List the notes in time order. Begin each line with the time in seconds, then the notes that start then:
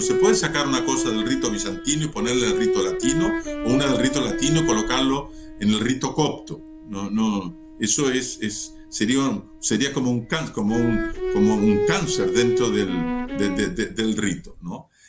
0.00 F#4
0.39 E4
2.16 F#4
3.01 E4
3.44 D4
4.29 E4
5.14 D#4
10.69 E4
11.16 F#4
11.57 G#4
12.02 F#4
12.87 B3
13.28 C#4